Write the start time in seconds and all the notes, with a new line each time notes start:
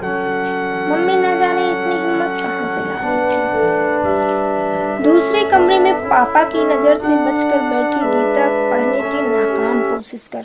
0.00 F#3 C#4 A4 F#5
3.01 B3 D4 B4
3.52 A3
4.02 G3 E5
5.00 A3 C#4 A4
5.52 B3 D4
6.03 C#4 E4
6.51 A3 C#4
6.98 D4 F#5
8.01 G#3 B4 E5
9.00 A3 C#4 A4
9.49 G4